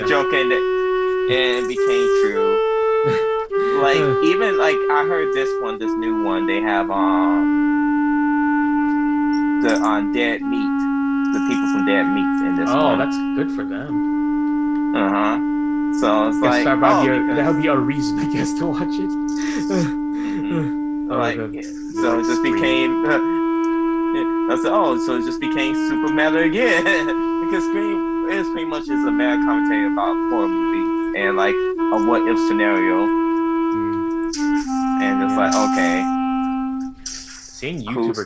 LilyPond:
\new Staff \with { instrumentName = "clarinet" } { \time 4/4 \tempo 4 = 52 fis'4. g'8 a'4 g'4~ | g'4 e'4 d'2~ | d'4 cis'2. | d'1~ |
d'2. e'4~ | e'2 dis'4 e'4~ | e'4 d'4 e'4 fis'8 e'8~ | e'4.~ e'16 d'16 c'2 | }